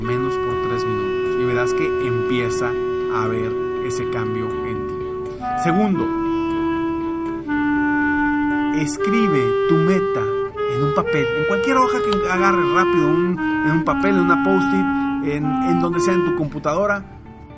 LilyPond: \new Staff \with { instrumentName = "clarinet" } { \time 4/4 \tempo 4 = 117 fis'1~ | fis'1~ | fis'2~ fis'8 b4 e'8~ | e'2~ e'8 d'4.~ |
d'4. g'2~ g'8~ | g'8 gis'4 ais'4. gis'4 | f'2 dis'4 cis'4~ | cis'2 c'4 f'4 | }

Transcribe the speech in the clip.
menos por tres minutos. Y verás que empieza a haber ese cambio en ti. Segundo, escribe tu meta en un papel, en cualquier hoja que agarres rápido, en un papel, en una post-it, en, en donde sea en tu computadora